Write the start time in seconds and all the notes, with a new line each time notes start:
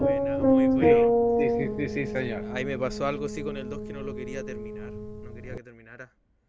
0.00 C#4
0.40 C4
0.81 A#3
1.61 G#3